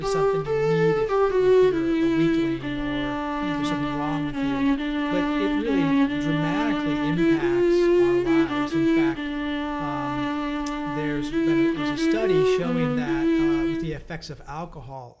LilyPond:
\new Staff \with { instrumentName = "viola" } { \time 4/4 \tempo 4 = 138 g'4 a'4. g'8 fis'4 | e'2 d'2~ | d'2 cis'4 d'4~ | d'4 cis'4 d'2~ |
d'8 e'8 f'2 e'8 d'8 | e'4 d'2.~ | d'2 e'4 d'8 e'8 | fis'4 b4 e'2 | }